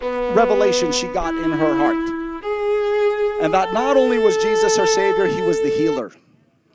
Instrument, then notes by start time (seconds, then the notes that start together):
violin
0.01 B3
1.22 E4
2.42 G#4
3.61 A4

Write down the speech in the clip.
revelation she got in her heart. And that not only was Jesus her Savior, He was the healer.